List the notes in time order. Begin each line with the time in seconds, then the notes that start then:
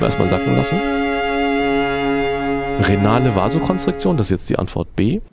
0.00 C#4 G#4 F5
1.59 C#3